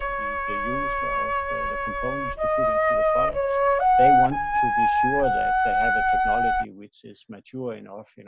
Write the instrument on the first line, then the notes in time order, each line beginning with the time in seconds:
flute
0.00 C#5
2.37 D#5
3.33 C#5
3.79 F#5
4.31 G#5
5.21 F#5